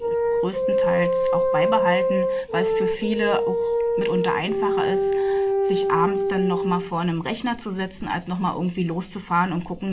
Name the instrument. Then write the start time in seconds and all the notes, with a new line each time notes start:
horn
0.00 A#4
0.52 C5
2.49 A4
3.00 A#4
4.45 G4